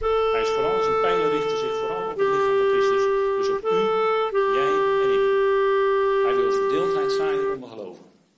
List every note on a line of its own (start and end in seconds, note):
0.01 2.16 A4
2.16 3.60 G4
3.62 4.32 A4
4.32 7.57 G4